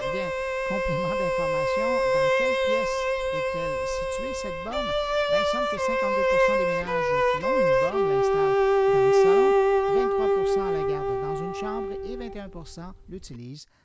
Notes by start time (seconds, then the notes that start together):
0.00 C5
4.72 D5
5.77 C5
6.86 B4
7.41 C5
7.91 G4